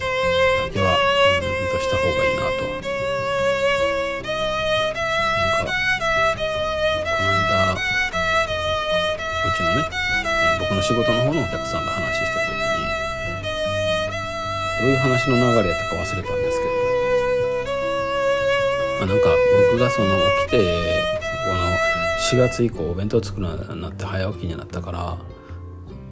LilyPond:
\new Staff \with { instrumentName = "violin" } { \time 4/4 \tempo 4 = 85 c''4 cis''4 c''2 | cis''2 dis''4 e''4 | fis''8 e''8 dis''4 e''4 fis''8 e''8 | dis''4 e''4 fis''8 e''8 dis''4 |
e''2. dis''4 | e''2. b'4~ | b'4 cis''2 b'4 | cis''4 dis''4 e''2 | }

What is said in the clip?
だけはうんとした方がいいなと。なんかこの間うちのね僕の仕事の方のお客さんと話してる時にどういう話の流れやったか忘れたんですけどまあ、なんか僕がその起きてこの 4月以降お弁当作るようになって早起きになったから